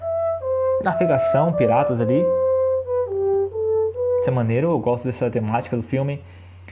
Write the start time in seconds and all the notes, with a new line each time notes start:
0.00 E5
0.41 C5
0.87 E5
1.52 D5
1.97 C5
2.85 B4
3.06 G4
3.51 A4
3.94 B4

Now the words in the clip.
Navegação, piratas ali. Isso é maneiro, eu gosto dessa temática do filme.